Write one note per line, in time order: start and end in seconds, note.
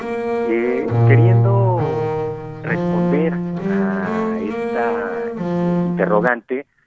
0.00 0.90 A#3
0.90 1.79 A#2
1.79 2.68 D#3
2.68 3.58 F3
3.60 4.05 G3
4.05 4.49 A3
4.49 5.37 A#3
5.37 6.27 F3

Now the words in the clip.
Eh, queriendo responder a esta eh, interrogante